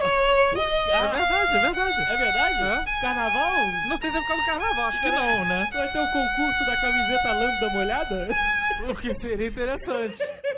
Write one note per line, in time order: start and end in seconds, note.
0.00 0.55 C#5
0.55 1.12 D#5
1.16 1.73 F5
1.73 2.86 F#5
2.86 4.00 G#5
4.00 4.57 A#5
4.59 5.71 G#5
5.71 8.28 F#5
8.29 8.86 G#5